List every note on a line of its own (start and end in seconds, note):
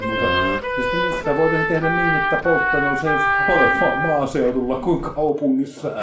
0.00 0.61 C5
0.62 1.23 B4
1.24 1.81 A4
1.81 2.42 G4
2.43 3.04 F#4
3.04 4.27 G4